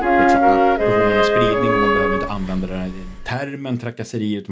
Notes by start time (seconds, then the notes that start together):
0.00 C#4 F4 G#4 F5
0.39 F#4 A#4
0.76 G#3 G#4 C5 D#5
1.50 C#3 C#5